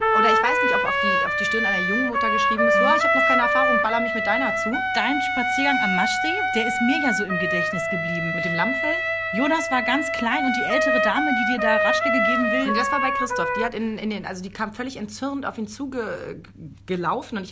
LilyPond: \new Staff \with { instrumentName = "trumpet" } { \time 4/4 \tempo 4 = 140 a'4 b'4 cis''4 d''4~ | d''4 cis''4 d''4 e''4 | d''4 e''2 fis''4~ | fis''1~ |
fis''4 dis''4 e''2~ | e''1 | fis''4 dis''4 fis''4 dis''4 | e''4 dis''8 cis''4. b'4 | }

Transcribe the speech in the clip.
oder ich weiß nicht, ob auf die, auf die Stirn einer jungen Mutter geschrieben Mhm. ist, so, "Ah, ich habe noch keine Erfahrung, baller mich mit deiner zu. Dein Spaziergang am Maschsee, der ist mir ja so im Gedächtnis geblieben. Mit dem Lammfell. Jonas war ganz klein und die ältere Dame, die dir da Ratschläge geben will. Das war bei Christoph. Die hat in, in den, also die kam völlig entzürnt auf ihn zugelaufen und ich